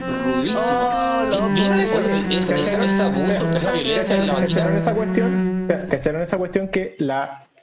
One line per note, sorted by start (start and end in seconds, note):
0.00 0.45 C4
0.46 0.91 B3
0.91 1.37 C4
1.38 1.82 G3
1.82 2.01 A3
2.01 2.24 G3
2.25 2.46 F#3
2.46 2.69 D3
2.69 3.14 G3
3.14 3.37 F#3
3.39 3.61 E3
3.62 3.84 B3
3.84 4.06 A3
4.06 4.28 G3
4.30 4.49 F#3
4.49 4.94 E3
4.97 5.87 F#3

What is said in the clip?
Rudísimo. Oh, loco. ¿Vieron esa, Oye, esa, ese abuso, Espera, esa no, violencia en la ¿cacharon- vaquita? ¿Cacharon esa cuestión? ¿Cacharon esa cuestión que la